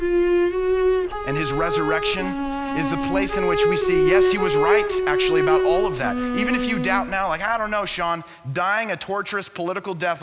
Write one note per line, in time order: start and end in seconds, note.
0.00 0.51 F4
0.51 1.05 F#4
1.11 2.19 G#4
2.19 3.28 C#4
3.29 3.81 G#4
3.81 4.35 F#4
4.36 4.88 G#4
4.88 5.98 F#4
6.01 7.10 B3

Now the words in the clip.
And his resurrection is the place in which we see, yes, he was right actually about all of that. Even if you doubt now, like, I don't know, Sean, dying a torturous political death